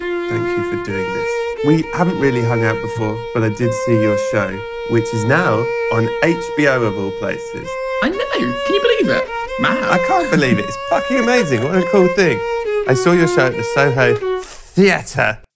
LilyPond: \new Staff \with { instrumentName = "violin" } { \time 4/4 \tempo 4 = 133 f'2 ais'4. a'8 | ais'1 | c''2 ais'2~ | ais'1~ |
ais'4 c''4 cis''2 | c''8 ais'8 c''2 cis''4~ | cis''2 c''4 ais'4 | gis'8 fis'8 f'4 ais'4 gis'8 fis'8 | }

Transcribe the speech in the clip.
Thank you for doing this. We haven't really hung out before, but I did see your show, which is now on HBO of all places. I know. Can you believe it? Mad. I can't believe it. It's fucking amazing. What a cool thing. I saw your show at the Soho Theatre.